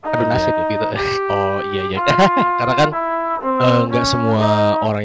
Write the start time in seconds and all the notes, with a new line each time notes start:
0.04 D#4
0.95 G4
1.95 F4
2.92 E4
3.41 C4
3.89 C#4
4.39 D#4